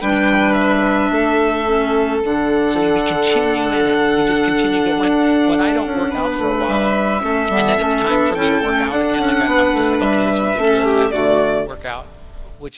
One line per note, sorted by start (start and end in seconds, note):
0.00 1.10 G3
0.00 1.66 D4
0.00 1.11 B4
0.00 0.53 G5
0.53 2.19 E5
1.10 2.21 A3
1.10 6.10 A4
1.66 2.22 C#4
2.24 5.00 D3
2.24 7.20 D4
2.24 6.68 F#5
5.00 5.84 D4
5.85 6.13 C#4
6.10 6.38 B3
6.10 7.21 B4
6.38 6.66 A3
6.67 7.22 G3
6.67 8.34 E5
7.20 7.49 A3
7.20 7.47 C#4
7.20 9.46 A4
7.49 7.77 G3
7.49 7.77 B3
7.77 8.06 A3
7.77 8.05 C#4
8.05 8.34 B3
8.05 8.33 D4
8.34 8.61 C#4
8.34 8.63 E4
8.34 8.89 G5
8.61 8.89 A3
8.61 8.90 C#4
8.90 10.56 D4
8.90 9.18 D4
8.90 10.01 F#5
9.18 9.45 C#4
9.46 9.72 B3
9.46 10.60 B4
9.72 10.00 A3
10.00 10.55 G3
10.00 11.11 E5
10.56 11.12 A3
10.56 11.11 C#4
10.56 10.84 A4
10.84 11.11 G4
11.11 11.67 D3
11.11 11.67 A3
11.11 11.68 F#4
11.11 11.66 D5